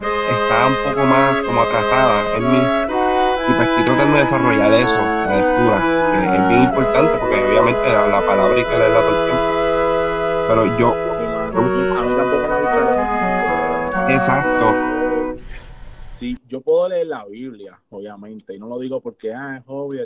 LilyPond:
<<
  \new Staff \with { instrumentName = "flute" } { \time 4/4 \tempo 4 = 125 dis''2 e''4 dis''4~ | dis''4 e''4 fis''4 gis''4~ | gis''2 fis''2 | gis''4 fis''4 e''4 dis''4 |
e''4 dis''4 e''2~ | e''1 | cis''4 dis''2. | cis''2 b'2 | }
  \new Staff \with { instrumentName = "oboe" } { \time 4/4 c''2 cis''4 c''4~ | c''4 cis''4 b'2~ | b'4 cis''2 b'4~ | b'4 ais'4 b'2~ |
b'1~ | b'1 | ais'4 b'4 fis'4 gis'4~ | gis'4 fis'2. | }
  \new Staff \with { instrumentName = "clarinet" } { \time 4/4 gis'1~ | gis'2 fis'4 e'4~ | e'2. dis'4 | e'8 dis'8 cis'4 gis'4 fis'4 |
gis'4 a'8 fis'8 gis'2~ | gis'1 | fis'2 b2~ | b4 ais4 dis'2 | }
  \new Staff \with { instrumentName = "bassoon" } { \time 4/4 gis2 cis'4 gis4~ | gis4 cis'4 dis'4 e'4 | dis'4 cis'4 a4 b4 | e4 fis4 gis8 ais8 b4 |
gis4 b4 e2~ | e1 | fis4 b,4 b8 ais8 gis8 fis8 | e4 fis4 b,2 | }
>>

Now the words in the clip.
está un poco más como atrasada en mí. Y pues estoy tratando de desarrollar eso, la lectura, que es bien importante porque obviamente la, la palabra hay que leerla todo el tiempo. Pero yo, Sí, mano. A mí, a mí tampoco me gusta leer mucho, brother, en verdad. Exacto. O sea, yo, sí, yo puedo leer la Biblia, obviamente, y no lo digo porque ah, es obvio,